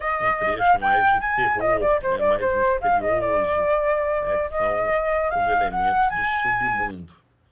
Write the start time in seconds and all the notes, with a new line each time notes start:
0.00 D#5
0.58 F5
0.81 G5
1.20 G#5
1.59 D#5
1.80 D5
2.02 C5
2.18 D5
2.40 C5
2.80 F5
3.00 D#5
3.20 D5
4.50 D#5
5.30 F5
5.71 F#5
6.09 G#5